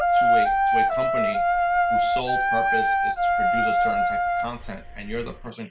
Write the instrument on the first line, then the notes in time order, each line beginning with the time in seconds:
flute
0.00 F5
0.45 G5
0.89 E5
1.32 F5
2.26 G5
3.15 F5